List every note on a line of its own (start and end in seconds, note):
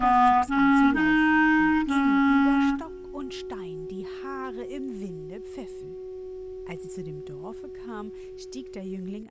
0.00 0.44 B3
0.47 0.93 C#4
0.93 1.85 D#4
1.85 2.77 C#4
2.77 9.23 F#4